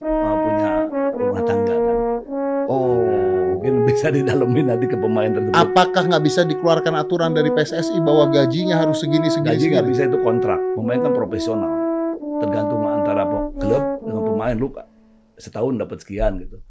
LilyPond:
\new Staff \with { instrumentName = "horn" } { \time 4/4 \tempo 4 = 133 dis'2 cis'8 b8 ais4~ | ais4 cis'4 fis'2 | gis'4 fis'2.~ | fis'1 |
b4 e'2 dis'4 | e'4 fis'2. | b4 e'2 d'4~ | d'2 cis'4 a4 | }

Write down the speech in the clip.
uh, punya rumah tangga kan. Oh, Nah, mungkin bisa didalemin nanti ke pemain tersebut. apakah nggak bisa dikeluarkan aturan dari PSSI bahwa gajinya harus segini segini? Gaji nggak bisa itu kontrak. Pemain kan profesional. Tergantung antara klub dengan pemain lu setahun dapat sekian gitu.